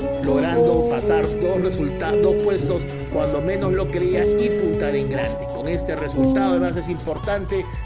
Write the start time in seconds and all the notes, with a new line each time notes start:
0.00 C#4
0.26 C4
0.52 A#3
1.01 G#3
1.54 F#3
2.06 G#3
2.59 C#3
3.11 C#4
3.61 C#3
4.11 G#3
5.10 C#4
6.16 C4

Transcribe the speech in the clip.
logrando pasar dos, dos puestos cuando menos lo creía y puntar en grande. Con este resultado además es importante